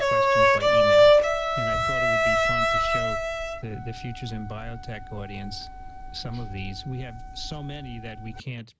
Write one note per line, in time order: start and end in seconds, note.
0.00 0.60 C#5
0.61 1.21 D5
1.23 3.61 E5
3.61 8.40 F#5